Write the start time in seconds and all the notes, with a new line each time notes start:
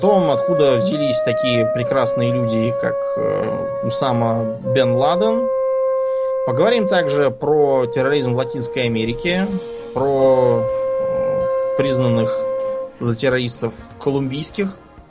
0.00 C#5
0.91 D#5
1.82 C#5
4.63 C5
7.39 A#4
10.15 C5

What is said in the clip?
том, откуда взялись такие прекрасные люди, как э, Усама Бен Ладен. Поговорим также про терроризм в Латинской Америке, про э, признанных за террористов колумбийских